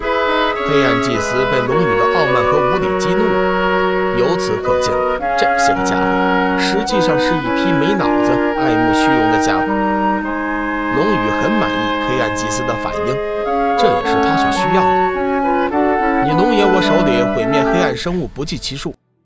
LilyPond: <<
  \new Staff \with { instrumentName = "flute" } { \time 4/4 \tempo 4 = 107 e''2. cis''4 | d''4 cis''2.~ | cis''16 dis''4 f''4 fis''4.~ fis''16~ | fis''4~ fis''16 gis''2 g''8.~ |
g''4~ g''16 ais''4 gis''4.~ gis''16~ | gis''2. dis''4 | f''4 fis''4 a''4 gis''4 | fis''2 e''2 | }
  \new Staff \with { instrumentName = "oboe" } { \time 4/4 b'4 cis''4 b'4 cis''4~ | cis''8 b'8 ais'2.~ | ais'16 b'8 ais'8 gis'4 ais'4.~ ais'16~ | ais'16 b'2 ais'4.~ ais'16~ |
ais'2~ ais'16 c''4.~ c''16~ | c''1 | cis''2.~ cis''8 b'8 | a'4 b'2 a'8 g'8 | }
  \new Staff \with { instrumentName = "clarinet" } { \time 4/4 gis'2. fis'4~ | fis'1~ | fis'4~ fis'16 cis'2~ cis'8.~ | cis'16 dis'4 e'4 f'4 dis'8.~ |
dis'1~ | dis'2. gis'4~ | gis'4 cis'4 fis'4. f'8 | fis'8 e'8 d'2 cis'4 | }
  \new Staff \with { instrumentName = "bassoon" } { \time 4/4 e'8 dis'8 cis'4 gis4 ais4 | b4 fis2.~ | fis16 b4 cis'4 fis4.~ fis16~ | fis16 b4 cis'4 d'4 dis'8.~ |
dis'4~ dis'16 g4 gis4.~ gis16~ | gis1 | cis'8 b8 a8 gis8 fis4 cis'4 | d'8 cis'8 b8 a8 g4 a4 | }
>>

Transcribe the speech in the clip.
黑暗祭司被龙宇的傲慢和无礼激怒了，由此可见，这些个家伙。实际上是一批没脑子、爱慕虚荣的家伙。龙宇很满意黑暗祭司的反应，这也是他所需要的。你龙爷我手里毁灭黑暗生物不计其数，